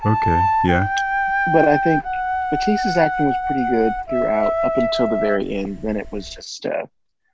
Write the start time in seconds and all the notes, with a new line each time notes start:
0.00 A5
0.67 G5
2.02 F#5
4.06 E5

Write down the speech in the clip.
Okay. Yeah. But I think Batista's acting was pretty good throughout up until the very end. Then it was just uh,